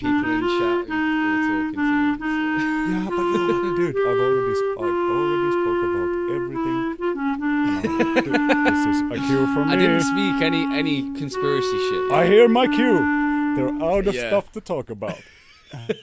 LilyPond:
\new Staff \with { instrumentName = "clarinet" } { \time 4/4 \tempo 4 = 138 d'8 dis'8 f'4 dis'2 | d'4 dis'2 f'4~ | f'4 g'2 f'4~ | f'2. e'4 |
f'8 cis'8 d'4 e'4 d'4~ | d'4 cis'2.~ | cis'2 fis'2~ | fis'4 d'2. | }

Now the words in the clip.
people in chat who, who were talking to me. So. Yeah, but you're like, dude, I've already, sp- I've already spoke about everything. And like, this is a cue from me. I didn't speak any any conspiracy shit. yeah. I hear my cue. They're out of Yeah. stuff to talk about.